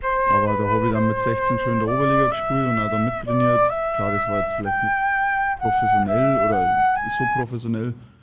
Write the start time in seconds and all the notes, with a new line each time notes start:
0.02 C5
0.46 B4
0.94 C5
1.86 D5
2.31 E5
3.26 D5
3.69 E5
4.64 G5
5.59 F#5
6.07 E5
6.52 F#5
6.96 G#5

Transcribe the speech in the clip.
Aber da habe ich dann mit 16 schon in der Oberliga gespielt und auch da mittrainiert. Klar, das war jetzt vielleicht nicht professionell oder so professionell,